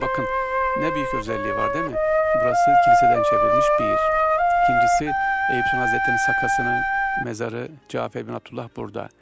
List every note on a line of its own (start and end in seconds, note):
0.00 1.24 C5
1.26 1.89 C#5
1.91 2.51 D#5
2.51 3.14 F5
3.14 3.78 D5
3.78 4.37 D#5
4.37 5.01 F5
5.05 7.24 G5